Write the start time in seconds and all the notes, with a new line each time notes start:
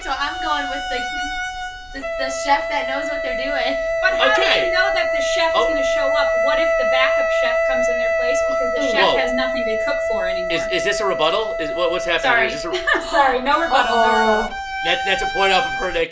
0.00 F#5
2.01 E5
13.51 F#5
14.50 G5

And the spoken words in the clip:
So I'm going with the the, the chef that knows what they're doing. But how Okay. do you know that the chef Oh. is going to show up? What if the backup chef comes in their place because the chef Whoa. has nothing to cook for anymore? Is, is this a rebuttal? Is what, what's happening? Sorry, Here? Is this a, sorry, no rebuttal, no rebuttal. that that's a point off of her, Nick.